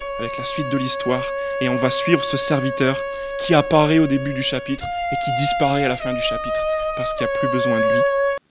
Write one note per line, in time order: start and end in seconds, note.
0.00 4.78 C#5
4.80 6.00 F5
6.00 7.18 D#5
7.18 8.38 C#5